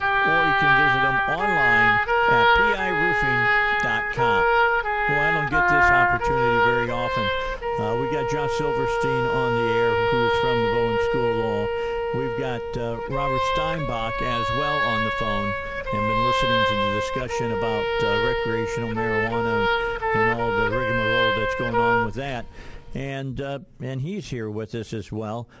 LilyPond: \new Staff \with { instrumentName = "oboe" } { \time 4/4 \tempo 4 = 87 g'2 gis'4 ais'4 | gis'2 ais'4 gis'4 | f'4 ais'4 c''4 ais'4~ | ais'1~ |
ais'2. c''4 | cis''2. c''4~ | c''4 ais'2~ ais'8 a'8 | ais'4 a'8 ais'8 c''4. ais'8 | }